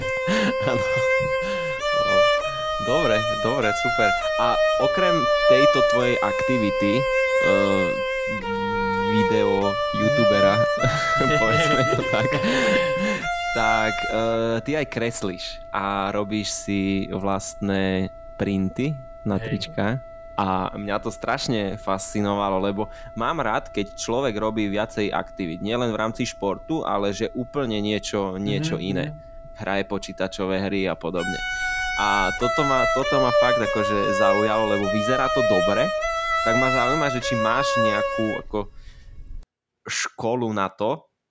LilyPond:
\new Staff \with { instrumentName = "violin" } { \time 4/4 \tempo 4 = 50 c''4. d''8 dis''4 f''8 dis''8 | d''4 c''2 ais'4 | d''4 e''4 c''4 f''4 | e''1~ |
e''1~ | e''1~ | e''2 fis''4 e''8 d''8 | cis''4 dis''4 e''4 cis''4 | }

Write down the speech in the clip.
Áno. wow. Dobre, dobre, super. A okrem tejto tvojej aktivity, uh, video youtubera, povedzme to tak, tak uh, ty aj kreslíš a robíš si vlastné printy na trička. A mňa to strašne fascinovalo, lebo mám rád, keď človek robí viacej aktivít. Nielen v rámci športu, ale že úplne niečo, niečo mm-hmm. iné. Mhm. Hraje počítačové hry a podobne. A toto ma, toto ma fakt akože zaujalo, lebo vyzerá to dobre tak ma zaujíma, že či máš nejakú ako školu na to,